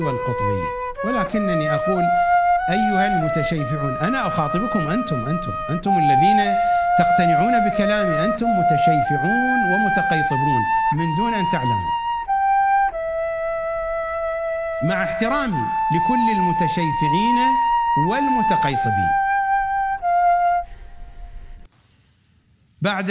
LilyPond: \new Staff \with { instrumentName = "flute" } { \time 4/4 \tempo 4 = 93 b'4. cis''8 dis''4 f''4 | fis''4 e''8 dis''2~ dis''8~ | dis''4 g''4 f''2 | dis''4 f''4 g''2 |
a''4 ais''2 g''4 | e''1 | a''2 ais''2 | a''4 g''2 f''4 | }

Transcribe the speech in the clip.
والقطبية. ولكنني أقول أيها المتشيفعون أنا أخاطبكم أنتم أنتم أنتم الذين تقتنعون بكلامي أنتم متشيفعون ومتقيطبون من دون أن تعلموا. مع احترامي لكل المتشيفعين والمتقيطبين. بعد